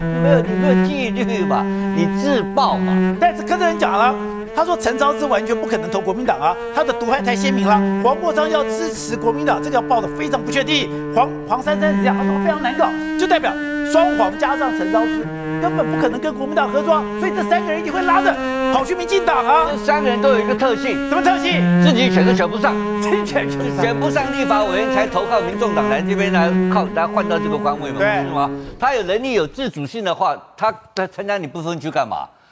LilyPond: \new Staff \with { instrumentName = "cello" } { \time 4/4 \tempo 4 = 67 e8 fis8 g2 fis8 gis8~ | gis4 a2 ais4 | g4 a4 d2~ | d4 g4 dis'4 d'4 |
dis'4 dis4 gis2 | cis'8 c'8 ais4 gis4 cis'4 | f8 fis8 gis4 cis4 cis'8 c'8 | ais8 gis8 fis4 gis4 cis4 | }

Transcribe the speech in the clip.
没有，你没有纪律嘛？你自爆嘛？但是柯震东讲了。他说陈昭之完全不可能投国民党啊，他的毒害太鲜明了。黄国昌要支持国民党，这个要报的非常不确定。黄黄珊珊是这样，他说他非常难搞，就代表双黄加上陈昭姿根本不可能跟国民党合作，所以这三个人一定会拉着跑去民进党啊。这三个人都有一个特性，什么特性？自己选都选不上，自己选选不上，选不上立法委员才投靠民众党来这边来靠来换到这个官位嘛？不，是吗？他有能力有自主性的话，他他参加你不分区干嘛？